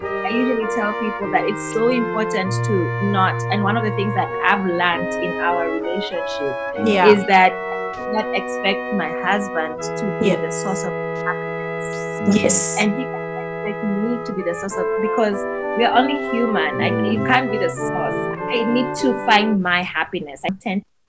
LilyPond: <<
  \new Staff \with { instrumentName = "trumpet" } { \time 4/4 \tempo 4 = 98 dis''4 d''4 c''2 | d''2 cis''2 | dis''4 e''8 fis''8 gis''4 fis''4 | e''4 dis''2. |
e''1~ | e''2.~ e''8 d''8 | c''4 d''4 e''4 d''4 | e''4 d''4 c''4 b'4 | }
  \new Staff \with { instrumentName = "horn" } { \time 4/4 ais'2. a'4 | ais'1 | gis'2 cis''2 | ais'4 b'2.~ |
b'1~ | b'1 | a'4 g'2.~ | g'4 fis'8 g'8 a'8 fis'8 g'4 | }
  \new Staff \with { instrumentName = "trombone" } { \time 4/4 g'4 f'4 g'4 f'4~ | f'2. fis'4 | dis'4 cis'8 dis'8 e'4 cis'4 | fis'1 |
gis'1~ | gis'1 | e'8 f'8 e'8 d'4 c'4 b8 | c'8 b8 a4 d'2 | }
  \new Staff \with { instrumentName = "tuba" } { \time 4/4 g8 a8 ais4 dis4 f4 | ais,2. ais4 | c'4 cis'2 ais4 | fis4 b2. |
e1~ | e1 | a4 b4 c'4 g4 | c4 d8 e8 fis8 d8 g4 | }
>>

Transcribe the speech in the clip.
i usually tell people that it's so important to not and one of the things that i've learned in our relationship mm. Yeah. is that I not expect my husband to be Yeah. the source of happiness mm. Yes. and he can expect me to be the source of because we are only human like you Mm. can't be the source i need to find my happiness i tend to